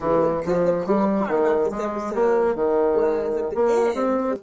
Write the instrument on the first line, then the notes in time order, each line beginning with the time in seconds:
bassoon
0.00 E3
0.45 F3
0.86 G3
1.27 D#3
1.70 G#3
2.14 A#3
2.55 D#3
3.55 A#3
3.94 C4